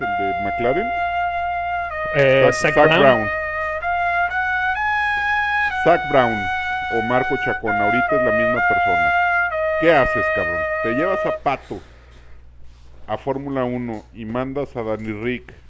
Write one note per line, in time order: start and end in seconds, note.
0.00 1.90 F5
1.90 3.81 D#5
3.81 4.29 F5
4.29 4.75 F#5
4.75 5.70 G#5
5.70 7.61 F#5
7.65 8.08 F5
8.08 8.56 D#5
8.56 9.51 F5
9.51 11.41 D#5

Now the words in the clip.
El de McLaren. Eh, Zach- Zach Zach Brown. Brown. Zach Brown o Marco Chacón, ahorita es la misma persona. ¿Qué haces, cabrón? ¿Te llevas a Pato a Fórmula 1 y mandas a Danny Rick